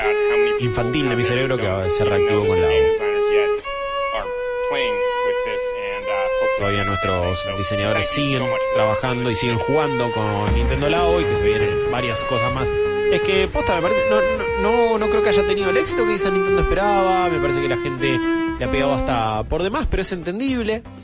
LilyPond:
\new Staff \with { instrumentName = "violin" } { \time 4/4 \tempo 4 = 100 gis'4 fis'2 gis'4 | a'4 gis'4 cis''4 b'4~ | b'2 c''4 e''4 | d''2 c''4 ais'4~ |
ais'2 gis'2 | cis''4 gis'4. ais'8 c''4 | ais'4 gis'4 g'8 f'8 g'4 | f'2 e'4 c'4 | }